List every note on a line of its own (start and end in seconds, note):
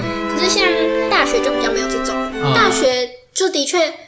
0.00 0.58 G#3
0.00 1.16 E4
0.00 0.57 B4
0.00 0.57 E5
0.57 1.15 A3
0.57 1.14 A4
0.57 1.15 C5
1.14 1.73 B3
1.14 1.73 D4
1.14 2.28 G4
1.14 1.72 D5
1.75 2.31 C4
1.75 2.87 C4
1.75 2.32 E5
2.31 2.87 A3
2.31 2.87 A4
2.31 2.87 F#5